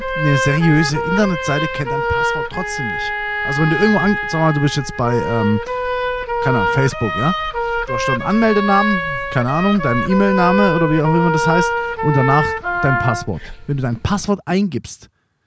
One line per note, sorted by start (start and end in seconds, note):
0.00 0.59 C5
0.59 0.91 G#4
0.93 1.21 A#4
1.21 1.84 C5
1.85 2.48 A#4
2.51 5.03 G#4
5.03 5.66 A#4
5.66 6.27 B4
6.27 6.90 A#4
6.90 7.53 D#5
7.53 7.85 A#4
7.87 8.18 C5
8.18 9.44 C#5
9.47 9.78 D#5
9.78 10.09 C#5
10.09 11.03 B4
11.03 11.97 A#4
11.97 12.60 A4
12.62 13.25 F4